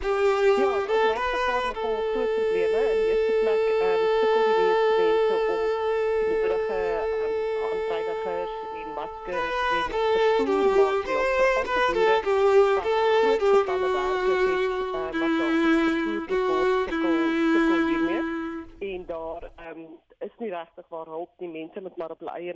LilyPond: \new Staff \with { instrumentName = "violin" } { \time 4/4 \tempo 4 = 103 g'4. a'8 b'4 a'4~ | a'1~ | a'1~ | a'1 |
b'4 a'4 g'4 c''4 | b'8 a'8 g'4 a'4 g'8 fis'8~ | fis'2 e'2 | fis'4 e'2. | }